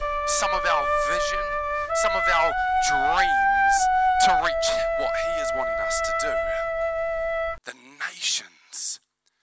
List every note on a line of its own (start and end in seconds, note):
0.00 1.88 D5
1.88 2.50 E5
2.50 3.13 F#5
3.15 3.78 G5
3.78 4.41 F#5
4.42 7.57 E5